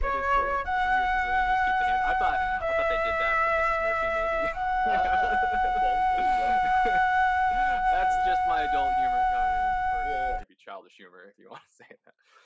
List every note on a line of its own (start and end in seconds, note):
0.01 0.65 C#5
0.65 2.60 F#5
2.60 4.53 E5
4.53 10.40 F#5